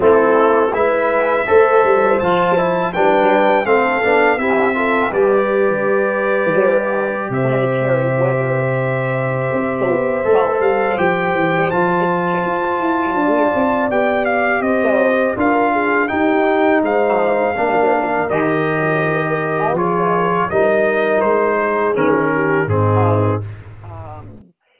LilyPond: <<
  \new Staff \with { instrumentName = "trumpet" } { \time 4/4 \tempo 4 = 82 a'4 e''2 a''4 | g''4 f''4 e''4 d''4~ | d''2 e''2~ | e''2~ e''8 f''8 g''4 |
a''2. g''8 f''8 | dis''4 f''4 g''4 f''4~ | f''4 dis''2 cis''4 | dis''4 c''4 ais'4 gis'4 | }
  \new Staff \with { instrumentName = "horn" } { \time 4/4 e'4 b'4 c''2 | b'4 a'4 g'8 a'8 b'4~ | b'2 c''2~ | c''1~ |
c''2 d''2 | c''4 ais'8 gis'8 g'4 c''4 | ais'2. gis'4 | ais'4. gis'4 g'8 dis'4 | }
  \new Staff \with { instrumentName = "trombone" } { \time 4/4 c'4 e'4 a'4 f'8 e'8 | d'4 c'8 d'8 e'8 f'8 g'4~ | g'1~ | g'2 a'4 g'4 |
f'2. g'4~ | g'4 f'4 dis'2 | d'4 g'2 f'4 | dis'2 cis'4 c'4 | }
  \new Staff \with { instrumentName = "tuba" } { \time 4/4 a4 gis4 a8 g8 f4 | g4 a8 b8 c'4 g4~ | g2 c2~ | c4 c'8 b8 a8 g8 f8 e8 |
f4 f'8 e'8 d'8 c'8 b4 | c'4 d'4 dis'4 gis4 | ais4 dis2 f4 | g4 gis4 dis4 gis,4 | }
>>